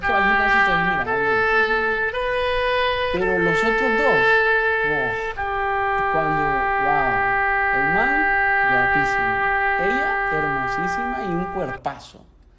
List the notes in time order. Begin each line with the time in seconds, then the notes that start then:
0.02 G4
1.05 A4
2.12 B4
3.19 A4
5.36 G4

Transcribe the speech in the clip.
que va al gimnasio y todavía miraba bien. Ujú. Pero los otros dos, wow, cuando, wow, el man, guapísimo. Ella, hermosísima y un cuerpazo.